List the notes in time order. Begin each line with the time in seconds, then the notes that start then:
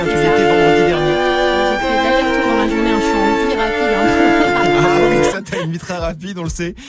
0.00 D4 F4 A4 F5
0.90 B3 D5 G5
1.80 C4 E4 C5
2.24 A#4
2.68 C#4 A4 A5
3.56 D4 F5
4.01 E4
4.44 D3 F4
4.93 B4